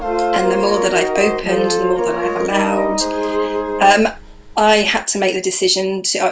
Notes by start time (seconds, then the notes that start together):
0.00 A3 F4 C5 F5
0.41 A#3
0.51 C#5
0.66 A#4
0.90 D#3 F#4 D#5
1.16 C5
1.42 F3 F4 A4 C5
1.95 A#3 A#4 C#5
2.24 G#3
2.47 G3 D#4 D#5
2.99 G#3 G#4 C5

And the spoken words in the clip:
And the more that I've opened, the more that I've allowed, um, I had to make the decision to.